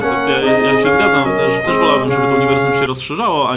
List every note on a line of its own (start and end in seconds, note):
0.00 0.42 A#3
0.00 0.40 C#4
0.00 0.38 A#4
0.00 0.41 F#5
0.38 0.83 C4
0.38 0.81 D#4
0.38 1.21 G#4
0.45 0.84 D#5
0.81 1.63 C#4
0.81 1.23 C#4
0.81 1.25 F5
1.23 1.64 F#3
1.23 1.64 A#4
1.23 2.07 D#5
1.64 2.06 G#3
1.64 2.07 C4
1.64 2.86 G#4
2.06 2.86 C#3
2.06 2.86 C#4
2.06 2.86 F5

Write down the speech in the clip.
To, to ja, ja, się zgadzam, też, też wolałbym, żeby to uniwersum się rozszerzało, a